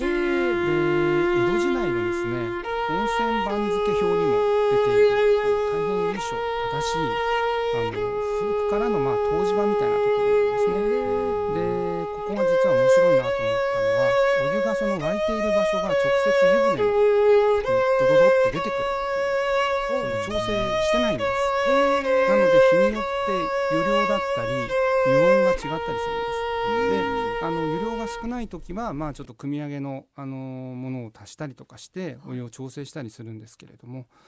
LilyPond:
\new Staff \with { instrumentName = "violin" } { \time 4/4 \tempo 4 = 68 f'2. ais'4 | gis'2. ais'4~ | ais'4 gis'2.~ | gis'2 c''4 cis''4~ |
cis''4 dis''4 cis''4 gis'4 | c''4 cis''2 dis''4 | cis''4 c''4 cis''2 | c''4 ais'2. | }